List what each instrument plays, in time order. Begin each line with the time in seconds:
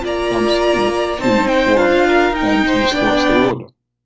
0.00 cello A#3, viola F4, violin D5
0.06 violin A#5
1.18 cello C4, viola D#4, violin C5 A5
1.47 violin G5
1.75 cello D4, viola F4, violin F5
2.07 violin A#4
2.31 cello D#4, viola D#4, violin G5
2.66 violin C5
2.91 cello B3, viola D4, violin D5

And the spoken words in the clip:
comes in a human form and restores the order,